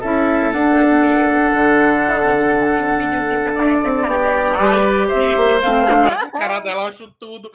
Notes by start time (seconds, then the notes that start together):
0.00 C#4 E4 A4 E5
0.52 D4 F#5
1.53 D3
3.54 D4 D5
3.83 C4
4.06 B3 G4
4.58 G3 G4 B4
5.07 C5 E5
5.13 C4
5.36 A#3
5.61 A3 C4 F5
5.88 D4